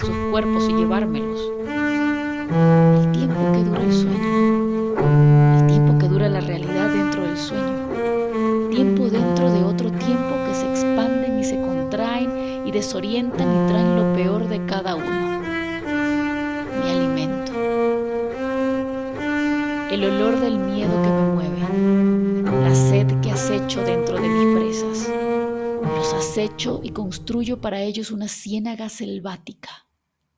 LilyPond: \new Staff \with { instrumentName = "double bass" } { \time 4/4 \tempo 4 = 72 a2 d'4 e4 | f8 g8 a4 d2 | d'4 c'8 ais8 a8 g8 f4 | c'1 |
f2 f'8 e'8 d'4 | c'4 ais4 c'4 d'4 | c'4 f4 g4 c4 | c'8 ais8 a4 ais4 dis4 | }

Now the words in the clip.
sus cuerpos y llevármelos. El tiempo que dura el sueño el tiempo que dura la realidad dentro del sueño, tiempo dentro de otro tiempo que se expanden y se contraen y desorientan y traen lo peor de cada uno. Mi alimento. El olor del miedo que me mueve, la sed que acecho dentro de mis presas. Los acecho y construyo para ellos una ciénaga selvática,